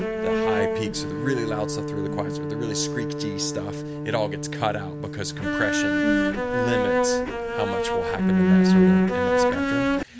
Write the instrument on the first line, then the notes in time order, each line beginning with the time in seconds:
cello
0.00 A3
0.90 D3
5.42 D4
6.35 B3
7.29 A#3
8.17 F#3
9.08 B3
9.53 C#4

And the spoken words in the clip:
The high peaks or the really loud stuff, the really quiet stuff, the really screechy stuff. It all gets cut out because compression limits how much will happen in that sort of in that spectrum.